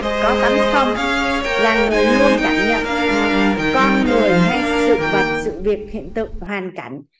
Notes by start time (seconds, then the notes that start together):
0.00 G#3 G#4 C5 D#5
0.95 C#4 C#5 F5
1.43 A#3 A#4 G5
1.88 G#3 D#4 C5 G#5
2.37 D#4 A#4 G5
2.84 A#3 D4 F5
3.10 G#3
3.32 G3
3.56 D#3 D#4 G5
3.79 G3
4.05 G#3 C5 F5
4.29 F3
4.50 A#3 D4 A#4
4.97 D#3 A#3 G5